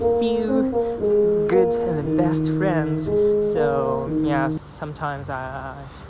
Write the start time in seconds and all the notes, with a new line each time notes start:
0.00 A#3
0.47 C4
0.72 A#3
1.00 G#3
1.51 A#3
2.03 D#3
3.06 G#3
3.55 A#3
4.07 D#3